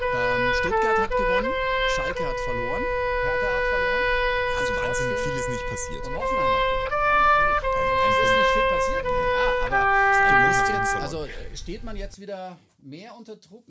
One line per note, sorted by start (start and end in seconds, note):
0.00 0.70 B4
0.70 1.05 A4
1.10 1.42 B4
1.42 2.13 C5
2.15 6.20 B4
6.20 6.90 C5
6.90 7.60 D5
7.62 9.03 C5
9.03 9.70 B4
9.70 11.11 G4